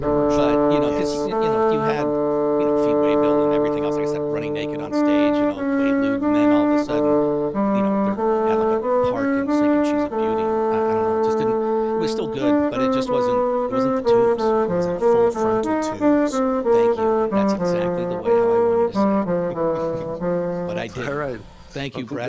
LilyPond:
\new Staff \with { instrumentName = "bassoon" } { \time 4/4 \tempo 4 = 92 d2 a4 d4~ | d2.~ d8 d'8~ | d'8 cis'4 d'4 d4 g8~ | g8 a4 b8 cis'8 d'4 a8~ |
a2. d'8 c'8 | b4 c'8 ais8 a8 f8 ais8 a8 | dis'8 d'8 c'8 ais8 a8 g8 f4 | ais4 g8 f8 e4 f4 | }